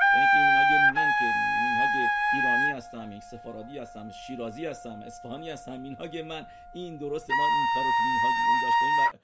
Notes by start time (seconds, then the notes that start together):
0.00 G5
0.94 G#5
2.75 F5
7.29 A#5